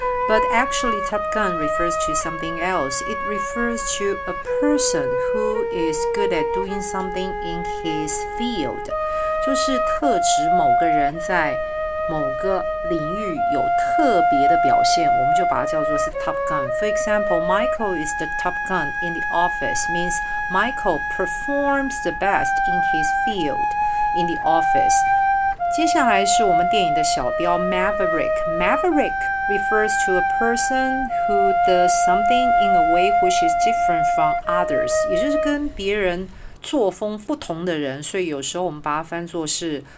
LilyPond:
\new Staff \with { instrumentName = "flute" } { \time 4/4 \tempo 4 = 54 b'8 cis''8 dis''4 cis''2 | b'4 ais'4 gis'2 | dis''4 f''4 dis''2 | f''2 dis''8 cis''8 dis''4 |
gis''1 | g''4 gis''4 g''4 f''4~ | f''8 dis''4. g''2 | f''2. dis''4 | }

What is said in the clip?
But actually, Top Gun refers to something else. It refers to a person who is good at doing something in his field，就是特指某个人在。某个领域有特别的表现，我们就把它叫做是 Top Gun。For example, Michael is the top gun in the office. Means Michael performs the best in his field in the office. 接下来是我们电影的小标 Maverick. Maverick refers to a person who does something in a way which is different from others，也就是跟别人。作风不同的人，所以有时候我们把它翻作是